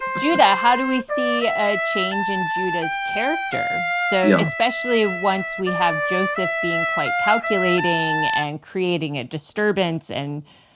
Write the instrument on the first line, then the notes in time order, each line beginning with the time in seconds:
trumpet
0.00 C5
1.08 D5
1.40 E5
2.11 A5
2.81 G5
3.52 F5
4.22 E5
5.65 D5
6.35 E5
7.05 F5
7.42 E5
7.77 A5